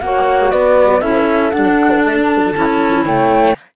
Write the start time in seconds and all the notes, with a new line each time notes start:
0.00 A#3 F#4 C#5 F#5
0.51 B3 B4 D5
1.00 C#4 E4 A4 E5
1.51 D4 F#5
2.04 A5
2.54 C#4 E4
3.05 A3 C#5 G5